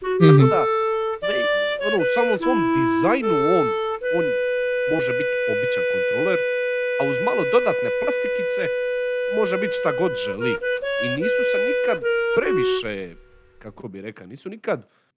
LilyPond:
\new Staff \with { instrumentName = "clarinet" } { \time 4/4 \tempo 4 = 150 fis'8 g'8 a'2 d''4~ | d''8 cis''8 b'4 e'2 | a'2 b'2~ | b'1~ |
b'1~ | b'1~ | b'2 ais'8 b'8 cis''4 | b'2 ais'4 fis'4 | }